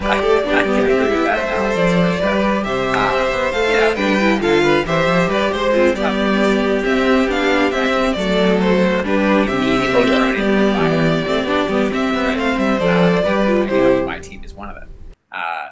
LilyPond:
<<
  \new Staff \with { instrumentName = "violin" } { \time 4/4 \tempo 4 = 136 d''2 e''2 | d''2 e''2 | f''4 g''4 f''4 e''4 | d''8 c''4 d''2 e''8~ |
e''8 f''4 e''4 d''4 c''8~ | c''8 b'4 e''2 d''8~ | d''2. e''4 | f''8 e''8 d''2 c''4 | }
  \new Staff \with { instrumentName = "violin" } { \time 4/4 b'8 a'8 g'2 c''4~ | c''4 b'4 c''2~ | c''4 b'4 a'8 b'8 c''4 | b'8 c''8 c'8 g'2~ g'8~ |
g'2~ g'8 a'4.~ | a'8 g'2.~ g'8~ | g'1 | c''2 b'4 g'4 | }
  \new Staff \with { instrumentName = "viola" } { \time 4/4 g'4 d'8 b8 c'8 e'8 a'4~ | a'4 g'2. | a'4 d'8 e'8 f'4 g'4~ | g'4 f'8 b2 c'8~ |
c'8 d'4 c'4 a4.~ | a8 d'4 c'2 b8~ | b4. c'8 d'8 b8 c'4~ | c'4 a'4 g'8 f'8 e'4 | }
  \new Staff \with { instrumentName = "cello" } { \time 4/4 g8 a8 b8 g8 c'8 b8 a8 g8 | f4 g4 c4 c'8 b8 | a4 g4 d4 e8 f8 | g8 gis4 g2 c'8~ |
c'8 b4 c'4 fis4.~ | fis8 g4 c4 c'4 g8~ | g8 e4 a8 b8 g8 c'8 b8 | a8 g8 f4 g4 c4 | }
>>